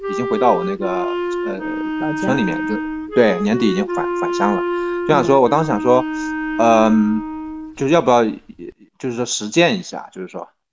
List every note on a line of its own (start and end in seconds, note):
0.00 0.77 G4
0.78 1.55 F4
1.57 3.08 D#4
3.08 3.47 G#4
3.48 3.86 F#4
3.86 5.40 F4
5.42 7.72 D#4